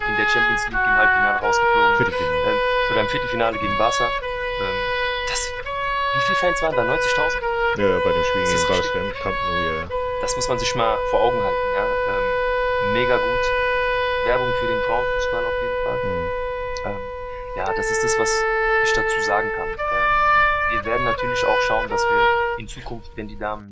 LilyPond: \new Staff \with { instrumentName = "oboe" } { \time 4/4 \tempo 4 = 85 gis'4 fis'4 ais'4 b'4~ | b'4 cis''4 b'2 | cis''4. b'4 ais'8 b'4~ | b'4 cis''4 b'2~ |
b'1~ | b'1~ | b'4 a'2. | d''4. cis''8 b'4 ais'4 | }